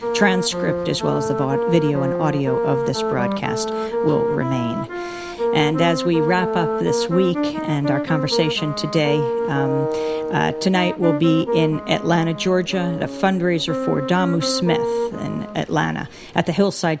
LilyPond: \new Staff \with { instrumentName = "bassoon" } { \time 4/4 \tempo 4 = 123 ais4 f4 a4 ais4 | f4 ais4 a8 g8 a4 | ais4 e'4 f'4 ais8. c'16~ | c'8 ais8 a4 ais8 c'8 d'8 dis'8 |
d'8 c'8 ais8 gis4 ais4 dis8~ | dis2 dis'8 d'8 c'8 ais8 | gis2 cis2 | c'4 cis'8 c'8 ais4 gis4 | }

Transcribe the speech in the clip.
transcript as well as the video and audio of this broadcast will remain. And as we wrap up this week and our conversation today, um, uh, tonight we'll be in Atlanta, Georgia, at a fundraiser for Damu Smith in Atlanta at the Hillside